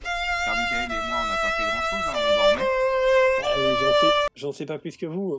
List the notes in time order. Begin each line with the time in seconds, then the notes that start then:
0.04 F5
0.88 E5
2.14 D5
2.57 C5
3.42 D5